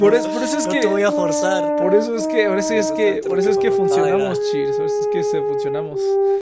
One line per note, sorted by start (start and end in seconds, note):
0.00 1.05 D#4
1.06 2.13 D4
2.13 3.20 D#4
3.21 4.29 G4
4.29 5.89 G#4
5.91 6.41 G4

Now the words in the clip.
Por, eso, por eso es no que. te voy a forzar. Por eso es que, por eso es que, por eso es que funcionamos, Cheers. Por eso es que se funcionamos.